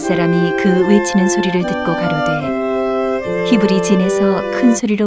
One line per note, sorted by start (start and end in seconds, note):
0.00 0.80 E4
0.00 0.80 G4
0.00 1.59 C5
0.00 0.79 G5
0.79 1.59 F4
0.79 1.61 F4
0.79 1.59 A5
1.59 2.41 B3
1.59 2.39 D4
1.59 2.39 D5
1.59 2.02 G5
2.02 2.41 F5
2.39 3.21 C4
2.39 3.23 G4
2.39 3.99 C5
2.39 3.20 E5
3.20 4.01 F3
3.20 4.03 A4
3.20 4.79 D5
4.00 4.79 G3
4.00 4.41 G4
4.00 4.79 B4
4.41 4.79 F4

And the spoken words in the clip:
사람이 그 외치는 소리를 듣고 가로되 히브리 진에서 큰 소리로